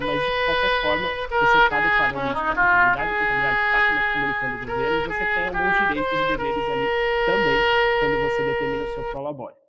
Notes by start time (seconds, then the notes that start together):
0.00 B4
1.31 A#4
1.70 G#4
2.13 C#4
2.33 D#4
2.55 F4
2.97 G#4
4.67 A#4
5.08 G#4
5.53 G4
5.95 C5
6.38 A#4